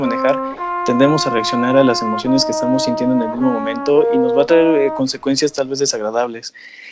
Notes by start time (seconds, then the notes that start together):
0.00 C4
0.57 F4
2.24 D#4
3.39 C#4
3.93 A#3
4.47 D#4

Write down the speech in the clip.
manejar, tendemos a reaccionar a las emociones que estamos sintiendo en el mismo momento y nos va a traer eh, consecuencias tal vez desagradables.